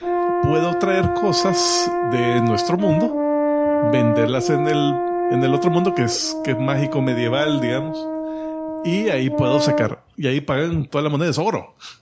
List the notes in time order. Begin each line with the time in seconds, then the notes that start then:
0.01 F4
2.78 D#4
3.09 D4
4.35 F4
6.19 D#4
9.26 D4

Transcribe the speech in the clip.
puedo traer cosas de nuestro mundo, venderlas en el, en el otro mundo que es, que es mágico medieval, digamos. Y ahí puedo sacar, y ahí pagan toda la moneda, es oro.